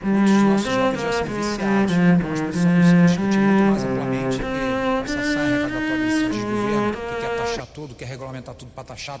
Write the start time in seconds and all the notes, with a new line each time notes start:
0.03 G3
0.64 C4
0.94 A#3
1.27 G#3
1.59 G3
1.88 F3
2.22 D#3
2.53 F3
3.17 G3
3.75 C3
4.42 C4
5.06 D4
5.68 D#4
6.30 G#3
6.93 A#3